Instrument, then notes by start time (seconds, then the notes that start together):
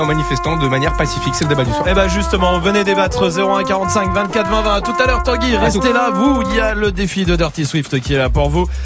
trombone
0.00 F4
1.42 E4
1.67 D4
1.88 E4
2.38 F4
2.64 E4
2.85 D4
3.11 B3
3.31 C4
3.81 F4
4.31 E4
4.82 F4
5.26 E4
5.50 D4
5.77 C4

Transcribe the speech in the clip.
en manifestant de manière pacifique? C'est le débat du soir. Eh ben justement, venez débattre 0145 24 20 20. À tout à l'heure Tanguy, restez là. Vous, il y a le défi de Dirty Swift qui est là pour vous.